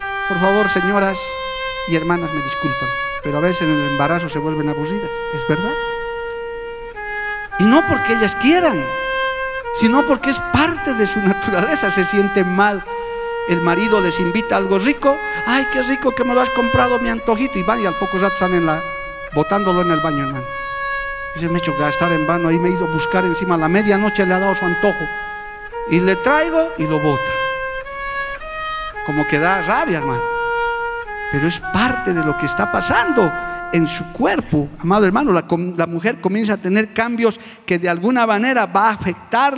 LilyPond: \new Staff \with { instrumentName = "oboe" } { \time 4/4 \tempo 4 = 56 g'4 c''4 cis''4 c''4 | ais'2~ ais'8 gis'8 g'4 | c''4 ais'8 f'8 g'2 | ais'2 gis'4 c''4 |
cis''2 dis''4 cis''4 | c''4 ais'4 gis'2 | ais'4 c''4 cis''8 dis''8 gis'4 | ais'4 gis'8 fis'8 f'2 | }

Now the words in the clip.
por favor, señoras y hermanas, me disculpan, pero a veces en el embarazo se vuelven aburridas, ¿es verdad? Y no porque ellas quieran, sino porque es parte de su naturaleza, se sienten mal. El marido les invita algo rico, ay, qué rico que me lo has comprado, mi antojito, y van y al poco rato están en la, botándolo en el baño, hermano. Y se me ha hecho gastar en vano, ahí me he ido a buscar encima, a la medianoche le ha dado su antojo. Y le traigo y lo bota. Como que da rabia, hermano. Pero es parte de lo que está pasando en su cuerpo. Amado hermano, la, mujer comienza a tener cambios que de alguna manera va a afectar